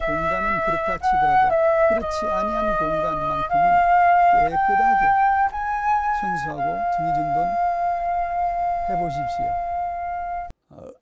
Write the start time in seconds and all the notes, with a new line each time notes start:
0.00 E5
1.00 F#5
1.50 E5
2.00 D#5
3.49 F5
4.50 G5
5.51 G#5
6.51 F5